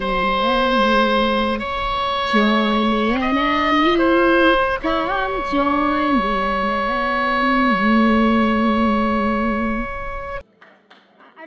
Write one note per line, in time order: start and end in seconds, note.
0.00 1.59 C5
1.59 3.19 C#5
3.20 3.98 D#5
3.98 4.78 C5
4.82 10.41 C#5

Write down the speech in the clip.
NMU. Join the NMU, come join the NMU. I